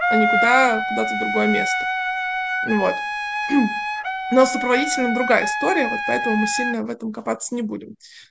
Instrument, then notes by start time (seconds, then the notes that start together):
trumpet
0.00 F5
0.67 F#5
2.68 G#5
4.04 F#5
5.39 G#5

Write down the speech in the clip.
а не куда, куда-то в другое место. Вот. Но с сопроводителем другая история, вот поэтому мы сильно в этом копаться не будем.